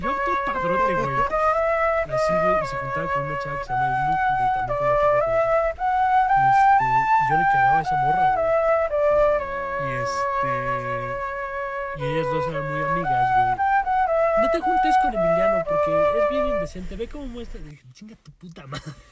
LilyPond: \new Staff \with { instrumentName = "flute" } { \time 4/4 \tempo 4 = 115 cis''4 c''4 cis''8 dis''8 e''4 | dis''4 cis''2 fis''4~ | fis''4 d''4 e''4 fis''4 | g''4 a''4 g''4 fis''4 |
e''4 d''4 cis''2~ | cis''2. b'4 | cis''4 fis''4 g''8 fis''8 e''4 | fis''4 e''4 d''2 | }